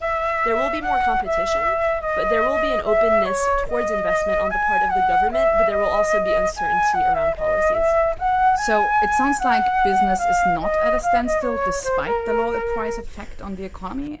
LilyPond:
\new Staff \with { instrumentName = "flute" } { \time 4/4 \tempo 4 = 147 e''2 fis''4 e''4~ | e''4 dis''2 e''4 | cis''4 dis''2 gis''4 | fis''4 e''4 dis''2 |
gis''4 fis''8 e''8 dis''4 e''4 | fis''4 gis''2 fis''4~ | fis''4 f''4 dis''4 f''8 dis''8 | cis''4 c''8 ais'2~ ais'8 | }